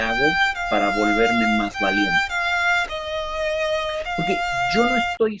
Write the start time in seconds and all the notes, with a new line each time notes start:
0.00 G5
0.55 F5
1.73 G5
2.29 F5
2.88 D#5
4.04 F5